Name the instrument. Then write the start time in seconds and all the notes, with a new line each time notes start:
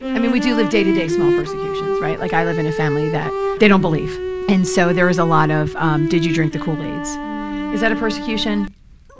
viola
0.01 C4
0.36 D4
0.72 E4
1.08 F4
1.45 G4
2.18 A4
3.22 G4
3.60 F#4
5.80 E4
6.51 D4